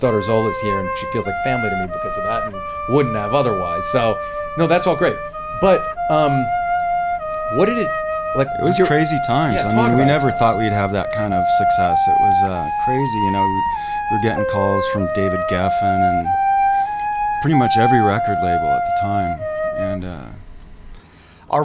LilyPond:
\new Staff \with { instrumentName = "flute" } { \time 4/4 \tempo 4 = 96 c''2 f''4 dis''4 | d''1~ | d''8 dis''4 f''2 dis''8~ | dis''4. f''2~ f''8~ |
f''4. dis''8 f''4 g''4 | gis''8. ais''4~ ais''16 gis''4 c''4 | dis''4 f''4 g''4 gis''4 | g''4 f''2 dis''4 | }